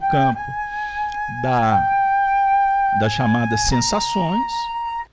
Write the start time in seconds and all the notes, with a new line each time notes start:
0.00 G5
0.34 G#5
1.68 G5
3.02 G#5
3.70 A#5